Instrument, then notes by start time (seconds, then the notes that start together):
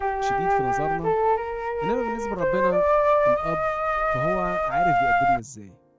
flute
0.00 G4
1.03 A4
1.37 A#4
2.39 C5
2.71 D5
3.36 D#5
4.70 F5